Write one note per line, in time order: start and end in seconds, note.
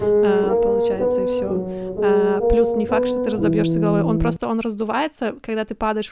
0.00 0.47 G#3
0.48 0.96 A#3
0.99 1.48 B3
1.48 1.96 F#3
1.96 2.40 G#3
2.40 2.88 A#3
2.89 3.37 B3
3.38 4.35 E3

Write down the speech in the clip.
а, получается, и все. А, плюс не факт, что ты разобьешься головой, он просто, он раздувается, когда ты падаешь